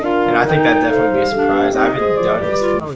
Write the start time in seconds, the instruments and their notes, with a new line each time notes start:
0.00 tuba D4, clarinet F4, horn A#4, flute F5
0.44 clarinet D#4, tuba D#4, flute G5
0.87 tuba A3, horn C5, flute F5
1.12 tuba G3
1.30 tuba A3, clarinet D4, horn G4
1.49 tuba B3
1.72 tuba C4, clarinet D#4, flute D#5
1.94 tuba G#3, clarinet G#4, horn C5
2.16 tuba F3, flute D5
2.37 tuba G3, clarinet G4, horn B4
2.59 clarinet F4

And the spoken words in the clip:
and I think that definitely be a surprise. I haven't done his full oh, yeah.